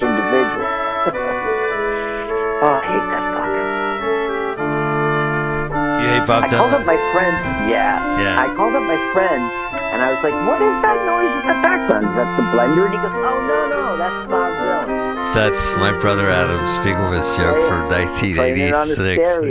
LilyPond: <<
  \new Staff \with { instrumentName = "oboe" } { \time 4/4 \tempo 4 = 105 d''4 e''4 d''2 | cis''4 d''4 e''2 | d''2 f''4 g''4 | a''4 g''4 f''4 g''4 |
a''2. g''4~ | g''4 f''2 d''4 | dis''4 f''4 dis''4 d''4 | c''2 ais'2 | }
  \new Staff \with { instrumentName = "trumpet" } { \time 4/4 a'2 b'2 | a'2 ais'4 a'8 g'8 | f'2 a'4 c''4~ | c''2~ c''8 b'8 c''4~ |
c''4 e''4 a'4 d''4 | c''8 ais'8 a'2 ais'4~ | ais'4 a'4 g'8 a'8 ais'4~ | ais'4 a'4 f'2 | }
  \new Staff \with { instrumentName = "trombone" } { \time 4/4 fis'4 e'4 fis'4 e'4~ | e'4 d'2 cis'4 | a2 d'4 e'4 | f'4 e'4 f'4 g'4 |
f'4 e'4 f'2 | e'4 f'2. | g'4 c'8 d'8 dis'8 f'8 g'4~ | g'4 f'8 dis'8 cis'2 | }
  \new Staff \with { instrumentName = "tuba" } { \time 4/4 d'4 cis'4 b8 a8 gis4 | a4 fis4 g4 a4 | d2 d'4 c'8 ais8 | a8 f8 c'4 d'4 e'4 |
f'4 cis'4 d'8 c'8 ais4 | c'4 f2 ais8 a8 | g4 a8 b8 c'4 g8 f8 | dis8 c8 f4 ais2 | }
>>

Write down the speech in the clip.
individual. oh, I hate that fucker. You hate Bob Dylan? I called up my friend. Yes. Yeah. I called up my friend, and I was like, "What is that noise in the background? Is that the blender?" And he goes, "Oh no, no, that's Bob Dylan." That's my brother Adam Spiegelman's joke Play from playing it on the 1986.